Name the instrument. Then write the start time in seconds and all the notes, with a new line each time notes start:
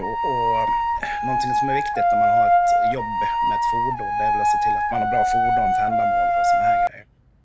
flute
0.00 A#5
1.01 G#5
1.94 F5
2.96 A#5
3.93 G#5
4.91 F#5
5.90 F5